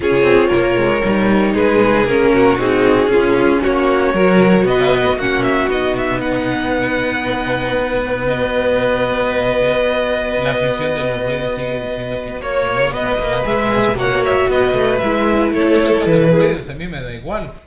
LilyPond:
<<
  \new Staff \with { instrumentName = "violin" } { \time 4/4 \tempo 4 = 116 cis''2. b'4 | ais'4 gis'2 cis''4~ | cis''4 dis''4 fis''8 e''8 dis''8 e''8 | fis''1 |
dis''1~ | dis''1 | cis''4 dis''4 e''4 fis''8 e''8 | dis''4 e''4 cis''4 b'4 | }
  \new Staff \with { instrumentName = "violin" } { \time 4/4 gis'4 ais'2 gis'4~ | gis'8 fis'4. f'4 fis'4 | ais'4 b'4 fis'2 | b'1~ |
b'1~ | b'1 | cis''4 b'2 cis''4 | b'2 a'4. gis'8 | }
  \new Staff \with { instrumentName = "viola" } { \time 4/4 f'2 dis'2 | cis'4 dis'4 cis'2 | fis'2 cis'4 dis'4~ | dis'1 |
fis'1~ | fis'1~ | fis'2 gis'4 fis'4~ | fis'4 e'2. | }
  \new Staff \with { instrumentName = "cello" } { \time 4/4 cis'8 c'8 ais8 gis8 g4 gis4 | ais4 c'4 cis'4 ais4 | fis4 b4 ais4 b4~ | b1~ |
b1~ | b1 | ais4 b8 ais8 gis4 ais4 | b8 a8 gis4 a4 e4 | }
>>